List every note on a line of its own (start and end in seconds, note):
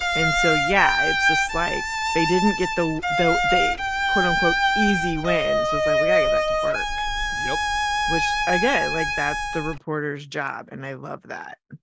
0.00 0.75 F5
0.75 1.48 G5
1.48 2.98 A5
3.02 3.77 F5
3.77 5.24 G5
5.24 6.74 D#5
6.74 9.74 G#5